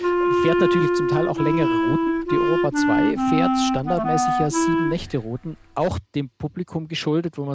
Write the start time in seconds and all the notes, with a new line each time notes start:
0.00 F4
1.34 E4
2.25 F4
2.70 D4
3.13 C4
3.84 B3
3.95 A3
4.03 B3
4.50 E4